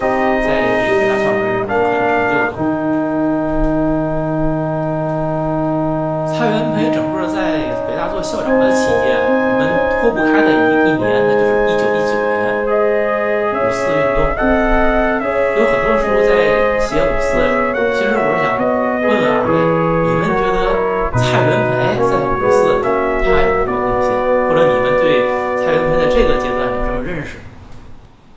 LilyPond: <<
  \new Staff \with { instrumentName = "trumpet" } { \time 4/4 \tempo 4 = 71 dis''2 f''4 g''4~ | g''1~ | g''2 gis''2 | g''4 gis''2 dis''4 |
e''4 fis''4 e''4 dis''4 | e''4 fis''8 e''8 dis''4 cis''4~ | cis''4 b'4 cis''4 e''4 | d''1 | }
  \new Staff \with { instrumentName = "horn" } { \time 4/4 g'8 gis'8 ais'2.~ | ais'1~ | ais'2 c''2 | ais'4 c''2. |
cis''4 dis''4 cis''4 c''4 | cis''2~ cis''8 b'4. | ais'4 fis'2.~ | fis'1 | }
  \new Staff \with { instrumentName = "trombone" } { \time 4/4 dis'2 d'4 dis'4~ | dis'1~ | dis'1~ | dis'2. gis'4~ |
gis'4 a'4 gis'2~ | gis'4 fis'4. gis'16 a'16 gis'4 | fis'8 e'8 dis'4 cis'8 b8 cis'8 ais8 | b1 | }
  \new Staff \with { instrumentName = "tuba" } { \time 4/4 c'4 g4 ais4 dis4~ | dis1 | dis'4 cis'4 c'8 ais8 c'8 cis'8 | dis'4 gis2. |
cis'4 c'4 cis'4 gis4 | cis'8 b8 ais4 b4 e4 | fis4 b,4 ais8 gis8 ais8 fis8 | b1 | }
>>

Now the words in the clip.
在这个北大校长任上是很有成就的。蔡元培整个在北大做校长的期间，我们脱不开的一一年，那就是一九一九年五四运动。有很多书在写五四，其实我是想问问二位，你们觉得蔡元培在五四他有什么贡献，或者你们对蔡元培在这个阶段有什么认识？